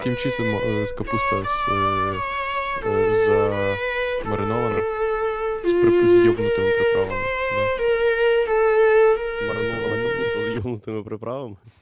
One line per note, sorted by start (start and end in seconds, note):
0.00 1.04 B4
1.06 1.41 C#5
1.43 2.12 D5
2.12 2.82 C#5
2.82 3.51 A4
3.51 4.22 B4
4.24 5.63 A4
5.63 6.34 F4
6.37 7.08 A#4
7.09 7.78 C5
7.78 8.46 A#4
8.46 9.16 A4
9.16 10.57 A#4